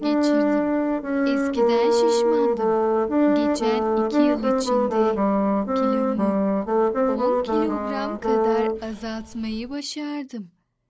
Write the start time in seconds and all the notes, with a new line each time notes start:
0.00 D4
1.02 C#4
1.55 A#3
2.56 A3
3.08 D4
3.59 A3
4.10 D4
4.42 C4
4.64 B3
4.89 A3
5.15 G3
5.65 C4
6.16 G3
6.65 A3
6.93 C4
7.17 B3
7.47 A3
7.67 G#3
8.22 A3